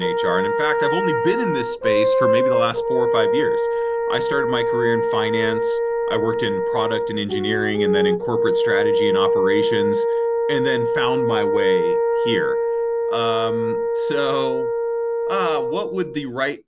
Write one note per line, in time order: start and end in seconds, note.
0.00 1.80 A#4
1.81 2.72 C5
2.74 7.28 A#4
7.28 7.73 F#4
7.73 8.19 G#4
8.19 16.36 A#4